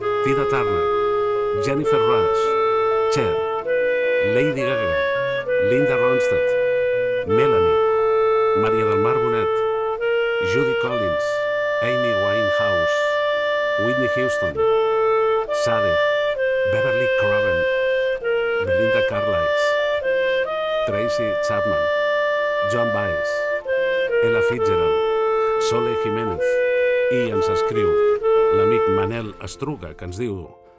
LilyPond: \new Staff \with { instrumentName = "clarinet" } { \time 4/4 \tempo 4 = 66 gis'2 a'2 | b'4 cis''4 b'2 | a'2. ais'4 | d''1 |
a'4 d''4 c''2 | ais'8 c''8 d''4 c''8 dis''8 d''4~ | d''2 c''8 ais'8 a'4~ | a'4 b'4 a'8 gis'8 a'4 | }